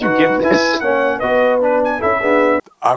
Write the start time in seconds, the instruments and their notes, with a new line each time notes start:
0.00 tuba D#4, trombone F#4, horn B4, trumpet F#5
0.41 tuba E4, trombone E4, trumpet G#5
0.79 tuba A#3, trombone C#4, horn C#5, trumpet F#5
1.18 tuba B3, trombone F#4, horn B4, trumpet D#5
1.61 trombone D4, trumpet B4
1.84 trumpet G#5
1.98 tuba C#4, trombone E4, horn A4, trumpet E5
2.20 trombone B3, tuba D4, horn G#4